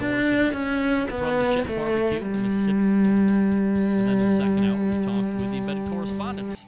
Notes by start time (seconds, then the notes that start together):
0.00 D4
0.53 C#4
1.10 B3
1.67 A3
2.21 G3